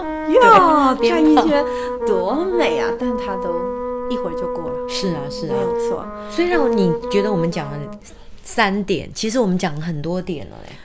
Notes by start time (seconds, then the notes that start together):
0.00 D#4
0.50 C#4
0.97 A#3
1.49 B3
1.98 A#3
2.26 G#3
2.49 A#3
2.97 B3
5.47 A#3
6.00 G#3
6.49 A#3
6.99 B3
7.49 G#3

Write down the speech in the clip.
哟，转一圈多美啊！但它都一会儿就过了。是啊，是啊，没有错。虽然你觉得我们讲了三点，其实我们讲了很多点了嘞。